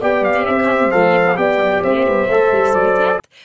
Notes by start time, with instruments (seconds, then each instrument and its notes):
0.00 tuba B3, trombone G4, horn D5, trumpet G5
0.24 trumpet F5
0.45 tuba C4, horn C5, trumpet E5
0.91 tuba F3, trombone A4, trumpet F5
1.35 tuba B3, trombone G4, horn D5, trumpet G5
1.82 tuba C4, horn C5, trumpet E5
2.07 tuba B3
2.28 tuba A3, trombone A4
2.51 tuba G3
2.73 tuba F#3, trumpet D5